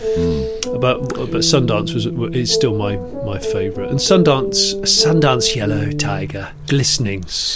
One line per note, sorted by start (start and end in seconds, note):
0.00 0.62 A3
0.63 1.25 B3
1.27 2.49 E3
2.49 2.79 A3
2.80 3.11 B3
3.12 3.42 C#4
3.42 3.73 A3
3.75 4.05 B3
4.07 4.33 A3
4.33 4.95 G3
4.97 5.59 A3
5.59 6.21 D3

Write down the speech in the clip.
Mm, But but Sundance was is still my my favourite. And Sundance Sundance Yellow Tiger glistening